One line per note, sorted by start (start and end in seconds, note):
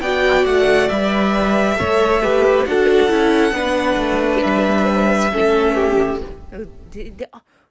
0.00 0.44 B3
0.00 0.92 F#4
0.00 1.76 D5
0.00 0.45 G5
0.45 0.90 A3
0.45 0.88 F#5
0.88 1.76 G3
0.88 1.76 B4
0.88 2.65 E5
1.76 2.65 A3
1.76 2.20 A4
1.76 2.22 C#5
2.22 2.66 G4
2.22 2.67 B4
2.66 3.10 D4
2.66 3.08 F#4
2.66 3.55 A4
2.66 4.42 F#5
3.08 3.52 C#4
3.08 3.52 E4
3.52 3.96 B3
3.52 5.30 D4
3.52 5.31 B4
3.96 4.40 A3
4.42 5.33 G3
4.42 6.18 E5
5.32 6.21 A3
5.32 6.20 C#4
5.32 5.74 A4
5.74 6.18 G4